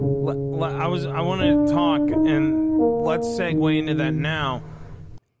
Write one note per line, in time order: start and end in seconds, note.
0.00 1.40 C#3
1.40 2.10 D4
2.12 2.78 D#4
2.78 3.48 A#3
3.48 4.18 D#3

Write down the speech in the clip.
le- I was. I wanted to talk, and let's segue into that now.